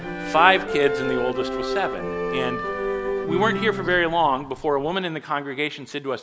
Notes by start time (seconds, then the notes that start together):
0.00 F3 D4 B4 G5
0.34 G3
0.64 A3 C4 A4 F5
1.01 B3
1.33 C4 G4 E5
1.96 F3 A4 D5
2.61 G3 B3 G4
3.26 C3 G3 E5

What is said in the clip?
five kids, and the oldest was seven. And we weren't here for very long before a woman in the congregation said to us,